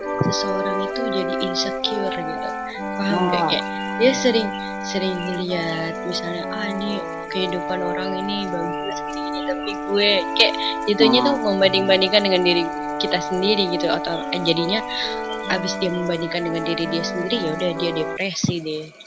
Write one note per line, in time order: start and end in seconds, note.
0.00 0.92 B3
0.00 0.91 D4
0.00 1.82 G4
0.00 0.89 D5
0.89 2.74 C4
0.89 1.83 C4
0.89 1.80 E5
1.80 2.75 A3
1.80 2.73 A4
1.80 2.71 F#5
2.72 6.35 G3
2.72 5.46 D4
2.72 5.46 B4
2.72 5.45 G5
5.46 5.89 C#4
5.46 14.56 A4
5.46 7.28 E5
5.89 6.34 B3
6.35 6.80 F#3
6.35 7.26 C#4
6.83 7.26 E3
7.26 9.07 D3
7.26 9.98 D4
7.26 9.99 F#5
9.07 9.98 D4
9.99 10.91 C#4
9.99 10.92 E4
9.99 10.90 A5
10.90 12.72 D4
10.90 16.39 D4
10.90 15.45 F#5
12.72 13.63 D3
13.64 14.09 D4
14.12 14.53 C#4
14.53 14.98 B3
14.53 16.36 B4
15.02 15.44 A3
15.44 15.89 G3
15.44 18.17 E5
15.92 16.37 E3
16.36 16.82 A3
16.36 16.83 C#4
16.36 17.73 A4
16.82 17.27 G3
16.82 17.28 B3
17.28 17.72 F#3
17.28 18.17 C#4
17.72 18.17 E3
17.72 18.17 G4